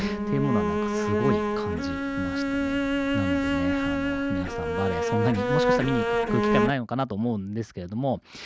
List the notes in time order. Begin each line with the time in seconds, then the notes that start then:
0.00 G#3
1.77 C#4
4.46 A#3
5.35 B3
5.83 A#3
6.27 G#3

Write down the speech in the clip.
ていうものはなんかすごい感じましたね。なのでねあの皆さんバレエそんなにもしかしたら見に行く機会もないのかなと思うんですけれども